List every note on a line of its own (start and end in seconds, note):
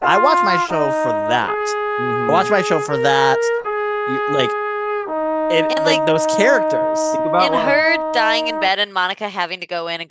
0.02 0.69 F4
0.69 1.41 D#4
1.47 2.88 G#4
2.88 3.60 A#4
3.64 5.07 G#4
5.07 8.69 D#4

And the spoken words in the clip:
I watch my show for that. Mhm. I watch my show for that. You like it And, like, like, those characters. Think about and what- her dying in bed and Monica having to go in and